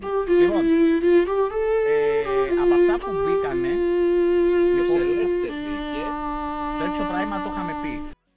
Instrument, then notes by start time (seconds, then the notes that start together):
viola
0.02 G4
0.27 F4
0.51 E4
1.01 F4
1.26 G4
1.50 A4
2.25 G4
2.48 F4
3.01 G4
3.50 F4
5.48 D4